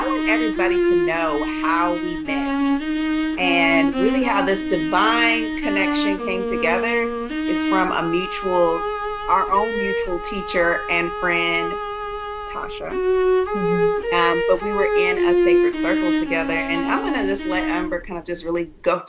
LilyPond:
\new Staff \with { instrumentName = "viola" } { \time 4/4 \tempo 4 = 107 dis'4 f'4 dis'2 | cis'4 dis'4 cis'4 c'8 cis'8 | dis'2 d'4 ais4~ | ais4 dis'4 gis'2~ |
gis'4 ais'4 gis'2~ | gis'2. fis'4 | gis'4 ais'4 gis'4 f'4 | dis'4 cis'2 dis'4 | }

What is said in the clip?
want everybody to know how we met and really how this divine connection came together is from a mutual, our own mutual teacher and friend, Tasha. Mm-hmm. Um, but we were in a sacred circle together, and I'm gonna just let Umber kind of just really go,